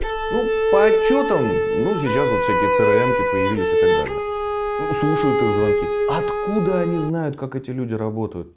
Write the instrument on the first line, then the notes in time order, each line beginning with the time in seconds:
violin
0.02 A4
2.04 B4
3.55 A4
4.07 G#4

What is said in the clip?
Ну, по отчетам, ну, сейчас вот всякие CRM-ки появились и так далее. Ну, слушают их звонки. Откуда они знают, как эти люди работают?